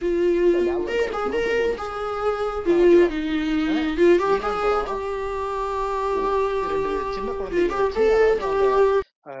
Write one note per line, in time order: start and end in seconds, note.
0.01 0.87 F4
0.87 1.09 A#4
1.12 1.32 G#4
1.32 1.76 A#4
1.77 2.65 G#4
2.65 3.09 F4
3.09 3.97 D#4
3.97 4.18 F4
4.18 4.40 G4
4.41 4.85 G#4
4.86 7.51 G4
7.51 7.69 F4
7.69 7.91 G4
7.95 8.39 A4
8.40 9.02 G4